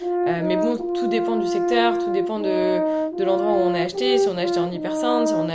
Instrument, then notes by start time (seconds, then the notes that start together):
horn
0.00 F4
0.37 D#4
0.78 F4
2.35 D#4
3.11 F4
3.93 G4
4.32 F4
4.73 D#4